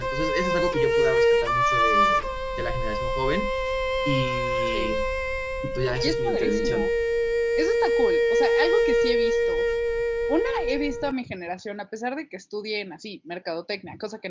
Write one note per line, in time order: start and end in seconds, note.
0.00 0.73 C5
0.73 1.45 A#4
1.45 2.20 D5
2.22 5.93 C5
5.95 11.11 A#4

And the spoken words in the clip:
Entonces, eso es algo que yo puedo rescatar mucho de, de la generación joven y, pues ya esa es, mi intervención. Eso está cool. O sea, algo que sí he visto. Una, he visto a mi generación, a pesar de que estudien así, mercadotecnia, cosa que